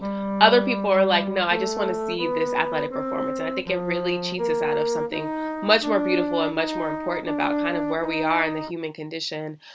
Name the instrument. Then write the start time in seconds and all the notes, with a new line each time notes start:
bassoon
0.00 G3
1.50 A3
2.17 B3
2.89 C4
3.65 F3
4.37 A#3
5.10 D#4
5.81 D4
6.55 D#4
7.24 D4
8.00 D#4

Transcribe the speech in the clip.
Other people are like, no, I just want to see this athletic performance. And I think it really cheats us out of something much more beautiful and much more important about kind of where we are in the human condition